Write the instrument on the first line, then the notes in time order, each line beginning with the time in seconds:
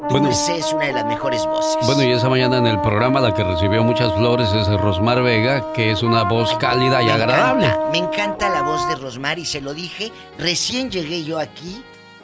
trombone
0.00 D4
0.58 D#4
0.90 D4
1.20 D#4
2.37 D4
2.94 D#4
6.04 F4
6.34 D#4
6.61 F4
7.20 D#4
8.40 F4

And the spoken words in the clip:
Bueno. Dulce es una de las mejores voces. Bueno, y esa mañana en el programa la que recibió muchas flores es Rosmar Vega, que es una voz cálida y Me agradable. encanta, me encanta la voz de Rosmar y se lo dije, recién llegué yo aquí,